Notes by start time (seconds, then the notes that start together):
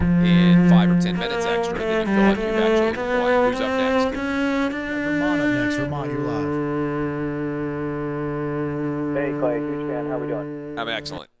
0.00 F3
1.16 A#3
1.78 A3
2.06 G3
2.35 A3
2.95 B3
3.53 C4
4.15 C#4
4.71 D4
5.89 D3